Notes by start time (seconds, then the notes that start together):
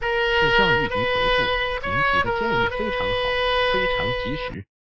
0.01 A#4
0.90 B4
1.82 C#5
2.25 A#4
2.70 B4